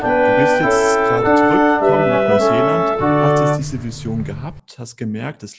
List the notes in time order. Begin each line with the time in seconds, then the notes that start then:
0.00 B3 D4 B4 G5
0.62 C#4 E4 A4
1.22 D4 F#5
1.80 G3 B4 E5
2.08 C#4
2.26 B3
2.38 A3 C#4 A4
2.99 D3 F#4 D5